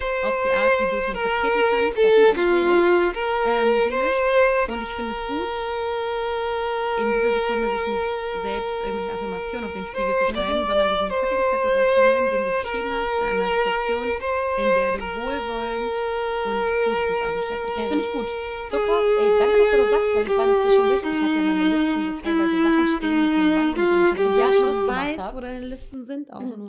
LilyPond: \new Staff \with { instrumentName = "violin" } { \time 4/4 \tempo 4 = 77 c''4. ais'4 a'8 f'4 | ais'4 c''4 ais'2~ | ais'1~ | ais'8. c''8 d''4 c''4.~ c''16~ |
c''16 ais'2 c''4 ais'8.~ | ais'1 | gis'2 g'4 dis'4~ | dis'8 e'4 dis'4 f'8 g'4 | }